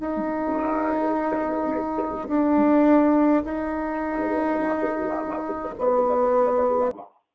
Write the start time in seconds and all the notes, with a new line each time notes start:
0.00 D#4
2.28 D4
3.44 D#4
5.78 B3